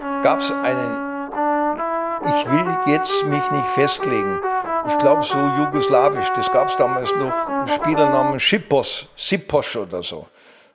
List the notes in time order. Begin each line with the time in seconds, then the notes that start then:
0.00 C#4
1.35 D4
1.77 E4
2.23 D4
2.45 E4
2.65 F#4
3.08 G4
3.30 F#4
3.99 G4
4.42 F#4
4.65 E4
4.84 D4
5.29 F#4
5.72 G4
6.15 F#4
7.04 G4
7.27 E4
7.47 C#4
7.67 D4
7.81 E4
7.92 D4